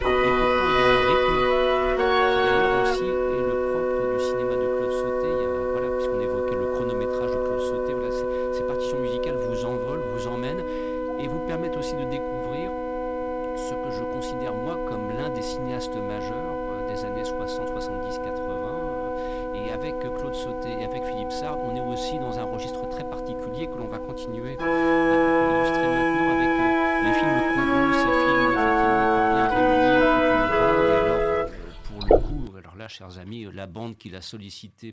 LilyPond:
<<
  \new Staff \with { instrumentName = "flute" } { \time 4/4 \tempo 4 = 61 dis''4. e''8 fis''4 dis''4~ | dis''1~ | dis''2.~ dis''16 fis''8.~ | fis''1~ |
fis''1~ | fis''1~ | fis''4 gis''2.~ | gis''4 fis''4. e''4. | }
  \new Staff \with { instrumentName = "oboe" } { \time 4/4 b'2 cis''4 b'4~ | b'1~ | b'1~ | b'1~ |
b'1~ | b'1~ | b'1 | cis''2 b'2 | }
  \new Staff \with { instrumentName = "clarinet" } { \time 4/4 fis'1~ | fis'1~ | fis'2~ fis'8. dis'4~ dis'16~ | dis'1~ |
dis'1~ | dis'1~ | dis'4 e'2.~ | e'2 dis'4 gis'4 | }
  \new Staff \with { instrumentName = "bassoon" } { \time 4/4 b,4 b4 ais4 b4~ | b1~ | b1~ | b1~ |
b1~ | b1~ | b4 e2 e'8 dis'8 | cis'8 b8 a4 b4 e4 | }
>>